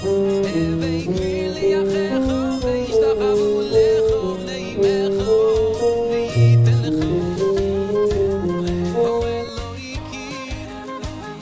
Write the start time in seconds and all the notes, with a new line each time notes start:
0.01 G3
0.51 E3
1.06 F#3
1.60 G3
2.09 C4
2.61 B3
2.90 A3
3.15 G#3
3.70 A3
4.20 F#3
4.76 G3
5.25 A3
5.78 A#3
6.34 A#2
6.82 D#3
7.09 F3
7.37 G3
7.87 G#3
8.14 G3
8.41 F3
8.93 A#3